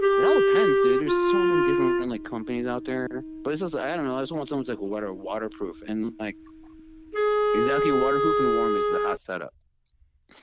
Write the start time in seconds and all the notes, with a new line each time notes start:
0.00 G4
1.05 F4
2.05 D#4
7.12 G#4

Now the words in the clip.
it all depends, dude. There's so many different like companies out there, but it's just I don't know. I just want someone's like water waterproof and like exactly waterproof and warm is the hot setup.